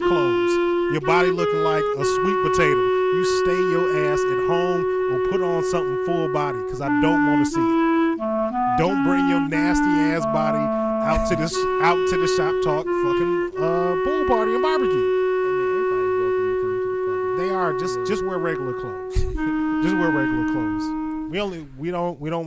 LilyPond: \new Staff \with { instrumentName = "clarinet" } { \time 4/4 \tempo 4 = 90 f'4. fis'8 gis'4 fis'4~ | fis'1~ | fis'2~ fis'16 d'4 e'8.~ | e'16 a8 b8 cis'4 d'4 a8.~ |
a4~ a16 fis'2 f'8.~ | f'16 fis'2.~ fis'8.~ | fis'1~ | fis'4 dis'2. | }